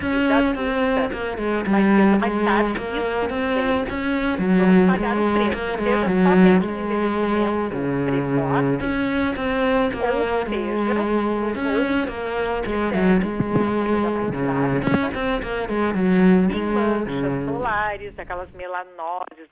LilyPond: \new Staff \with { instrumentName = "cello" } { \time 4/4 \tempo 4 = 109 cis'4 c'4 ais8 gis8 g4 | gis4 ais4 c'4 cis'4 | fis4 gis4 ais8 gis8 fis4 | gis2 cis2 |
cis'4 c'4 ais4 gis4~ | gis4 cis'4 ais4 gis8 fis8 | gis2 cis4 cis'8 c'8 | ais8 gis8 fis4 gis4 cis4 | }